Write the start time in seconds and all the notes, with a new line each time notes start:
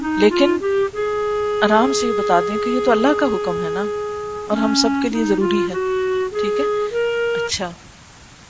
0.00 D#4
0.29 F4
0.59 G4
0.92 G#4
4.51 C#4
5.11 D#4
5.39 F4
5.70 F#4
6.31 G#4
6.90 A#4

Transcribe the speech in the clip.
لیکن آرام سے یہ بتا دیں کہ یہ تو اللہ کا حکم ہے نا، اور ہم سب کے لیے ضروری ہے۔ ٹھیک ہے؟ اچھا۔